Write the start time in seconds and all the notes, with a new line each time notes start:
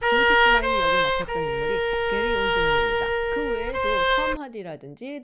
0.01 A#4
0.61 C5
1.27 A#4
3.73 C5